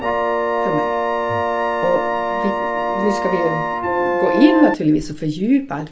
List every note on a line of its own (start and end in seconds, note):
0.00 3.82 A#3
0.00 4.74 F4
0.00 3.81 D5
0.00 3.82 A#5
3.82 4.30 F4
3.82 4.74 C5
3.82 4.74 A5
4.30 4.74 E4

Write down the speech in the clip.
För mig. Mm. Och vi, nu ska vi gå in naturligtvis och fördjupa allt.